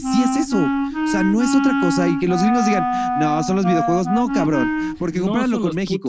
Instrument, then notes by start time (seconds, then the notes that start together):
clarinet
0.00 C4
0.46 C#4
0.90 D#4
1.35 C#4
2.25 B3
3.60 A#3
4.02 B3
4.24 C#4
4.48 D#4